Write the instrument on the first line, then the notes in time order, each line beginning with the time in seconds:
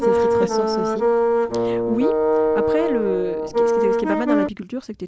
bassoon
0.00 A#3
0.48 A3
0.98 A#3
1.48 A#2
1.98 D#3
3.53 A#3
4.03 D#4
4.25 D4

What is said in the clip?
C'est ce qui te ressource aussi? Oui, après, le, ce, qui, ce, qui, est pas mal dans l'apiculture, c'est que tu es